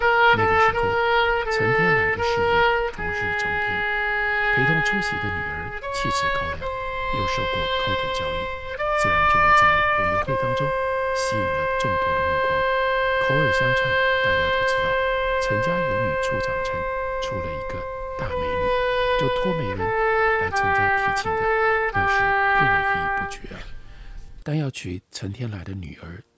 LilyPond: \new Staff \with { instrumentName = "oboe" } { \time 4/4 \tempo 4 = 82 ais'8 a'8 ais'4 a'4 ais'4 | gis'1 | cis''4 c''2. | d''2 c''2~ |
c''1~ | c''1~ | c''4 b'2 a'4 | g'4 a'4 g'2 | }